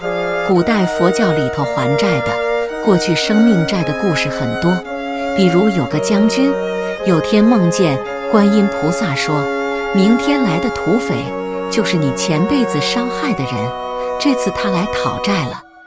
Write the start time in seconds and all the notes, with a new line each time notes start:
0.00 F3 G#4 D5 F5
0.53 D#3 A#4 D#5 F#5
1.60 A#3 D5 F5
2.68 D#4 D#5 F#5
3.22 C#4
3.76 C4 G#4 G#5
4.32 F#5
4.83 C#4 C#5 F5
5.89 F#3 A#4 D#5
6.96 G#3 G#4 C5
8.04 C#3 C#5 F5
9.09 C#4 G#4
10.19 C#3
11.23 F#3 A#4 C#5
12.35 F#4
13.39 B3 B4 D#5